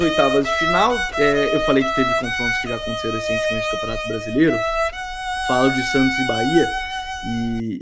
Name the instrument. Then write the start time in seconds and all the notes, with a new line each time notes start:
violin
0.00 D#5
0.44 E5
0.89 F#5
1.13 E5
1.34 D#5
1.80 E5
2.23 F#5
2.65 D#5
4.47 E5
4.92 F#5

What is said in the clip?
oitavas de final, é, eu falei que teve confrontos que já aconteceram recentemente no Campeonato Brasileiro, falo de Santos e Bahia, e,